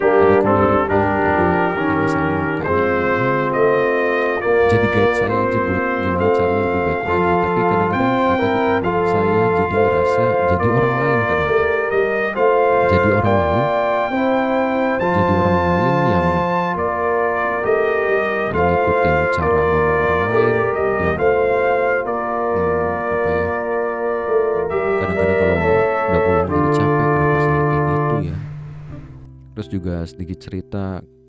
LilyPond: <<
  \new Staff \with { instrumentName = "trumpet" } { \time 4/4 \tempo 4 = 68 g'8 a'8 ais'2 c''4 | dis''4 d''4 c''4 f''4~ | f''4 g''4 f''2 | d''4. dis''8 f''4 g''4~ |
g''4 a''2 d''4 | dis''4 f''4 d''4. dis''8 | f''4 d''2. | e''2 d''2 | }
  \new Staff \with { instrumentName = "horn" } { \time 4/4 d'4 g'2 f'4~ | f'1 | a'4 c''8 ais'8 a'4 c''4 | ais'2 c''4 d''4 |
c''2. ais'4~ | ais'4 c''4 ais'2 | c''4 ais'2.~ | ais'8 d''8 cis''4 a'2 | }
  \new Staff \with { instrumentName = "trombone" } { \time 4/4 ais8 c'8 d'4 cis'4 c'4~ | c'4 ais4 c'2 | f'4. e'8 f'2~ | f'4 g'4 f'2 |
e'4 f'2. | g'4 f'2 g'4 | f'1 | g'8 ais'8 a'4 f'2 | }
  \new Staff \with { instrumentName = "tuba" } { \time 4/4 g4. f8 dis4 gis4 | a4 ais2 a4 | f4 c'4 f4 a4 | ais4 a8 g8 a4 ais4 |
c'4 f2 ais4 | a8 g8 a4 ais4 a8 g8 | a4 ais2~ ais8 a8 | g4 a4 d2 | }
>>